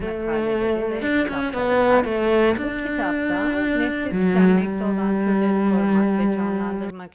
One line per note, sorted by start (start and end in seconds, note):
0.00 1.01 A3
1.01 1.27 D4
1.28 1.53 C#4
1.53 2.04 B3
2.04 2.55 A3
2.56 4.10 D4
4.11 4.61 F#3
4.61 6.90 G3